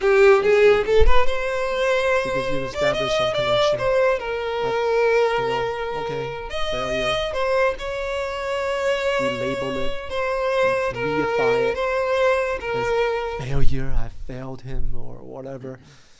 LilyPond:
\new Staff \with { instrumentName = "violin" } { \time 4/4 \tempo 4 = 143 g'4 gis'4 a'8 b'8 c''4~ | c''2~ c''8 d''8 dis''4 | d''4 c''4 ais'2~ | ais'2.~ ais'8 dis''8~ |
dis''4. c''4 cis''4.~ | cis''1 | c''2 ais'2 | c''2 ais'2 | }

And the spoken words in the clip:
it's still good because you've established some connection. I've, you know, okay, failure. We label it, reify it as failure. I failed him or whatever.